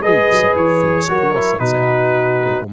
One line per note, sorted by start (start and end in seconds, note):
0.00 0.26 G#3
0.00 1.08 G#4
0.00 1.07 B4
0.00 0.54 D#5
0.31 0.55 F#3
0.55 1.08 E3
0.55 1.59 C#5
1.08 1.59 F#3
1.08 1.34 F#4
1.08 1.59 A#4
1.35 1.58 E4
1.58 2.64 B2
1.58 2.64 D#4
1.58 2.64 F#4
1.58 2.64 B4